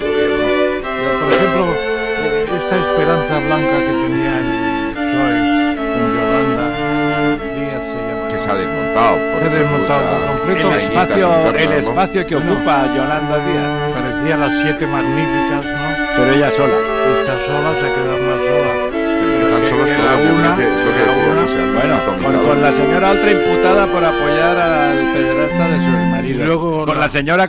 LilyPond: <<
  \new Staff \with { instrumentName = "violin" } { \time 4/4 \tempo 4 = 73 d''4 e''4 fis''4 g''4~ | g''4 a''4 f''4 e''4 | f''4 e''2.~ | e''2. fis''4~ |
fis''4. g''8 a''4 fis''4 | e''4 fis''4 d''4 e''4 | fis''4 g''4 e''4 f''4~ | f''4 g''2 a''4 | }
  \new Staff \with { instrumentName = "violin" } { \time 4/4 a'8 b'8 c''2 d''4 | c''8. ais'16 a'2.~ | a'1~ | a'1~ |
a'2.~ a'8 d''8 | cis''2 b'4 a'4~ | a'4 g'2 f'8 g'8 | a'4 d''4 c''2 | }
  \new Staff \with { instrumentName = "viola" } { \time 4/4 fis'4 g'4 a'4 g'4 | e'2 d'4 cis'4 | d'4 cis'2.~ | cis'2. d'4~ |
d'2 e'4 d'4 | a'8 g'8 fis'2 e'4 | d'2 c'2 | f'2 e'4 c'4 | }
  \new Staff \with { instrumentName = "cello" } { \time 4/4 d'4 c'4 a4 b4 | c'4 cis'4 d'4 a4 | d4 a2.~ | a2. d'4 |
d4 d'4 cis'4 d'4 | a4 ais4 b4 cis'4 | d'4 b4 c'4 a4 | d'8 c'8 ais4 c'4 f4 | }
>>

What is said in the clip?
gobierno. Por ejemplo, eh, esta esperanza blanca que tenía el PSOE con Yolanda, Díaz se llama, que ¿no? se ha desmontado por Se ha desmontado por completo. El espacio, internas, el ¿no? espacio que Bueno. ocupa Yolanda Díaz, Parecía las siete magníficas, ¿no? pero ella sola. Está sola, se ha quedado más sola. pero es que la están solos que todos creo una, que es lo que decía una. no se han Bueno, con, atomizado con la señora otra imputada por apoyar al pederasta de su exmarido. Y luego con la- la señora